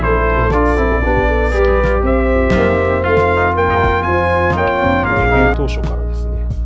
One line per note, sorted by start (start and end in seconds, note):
0.00 0.51 A3
0.00 0.50 E4
0.00 1.02 A4
0.00 0.51 C5
0.51 0.76 D4
0.51 0.76 F4
0.51 2.02 D5
0.76 1.02 C4
0.76 1.02 E4
1.04 1.53 B3
1.04 1.52 D4
1.04 1.27 G4
1.27 1.51 A4
1.51 2.02 G3
1.51 3.03 G4
1.51 2.02 B4
2.02 2.53 C4
2.02 3.54 C5
2.02 3.03 E5
2.56 3.06 A#3
3.03 3.55 A3
3.03 5.29 F4
3.03 3.54 F5
3.54 4.06 A#3
3.54 4.04 A#4
3.54 4.03 G5
4.03 4.56 F3
4.03 4.55 C5
4.03 4.53 G#5
4.55 4.81 A#3
4.55 5.06 C#5
4.55 5.05 G5
4.81 5.06 C4
5.05 5.32 C#4
5.05 5.54 G#4
5.05 5.54 F5
5.29 5.54 C4
5.29 5.54 D#4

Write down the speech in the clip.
というのがすごく好きですね。もうあのデビュー当初からですね